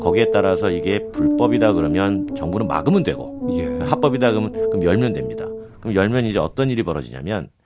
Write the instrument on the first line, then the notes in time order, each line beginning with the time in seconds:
tuba
0.00 A3
1.14 D4
2.29 C#4
3.40 B3
4.52 A3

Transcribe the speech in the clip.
거기에 따라서 이게 불법이다 그러면 정부는 막으면 되고 예. 합법이다 그러면 그럼 열면 됩니다. 그럼 열면 이제 어떤 일이 벌어지냐면